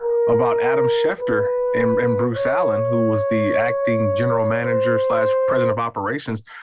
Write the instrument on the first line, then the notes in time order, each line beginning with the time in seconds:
horn
0.00 A#4
1.18 B4
2.33 C#5
4.63 C5